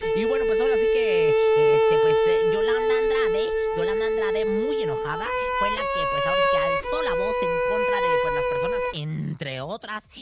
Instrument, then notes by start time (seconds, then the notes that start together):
violin
0.01 A4
5.25 B4
5.77 C#5
6.83 B4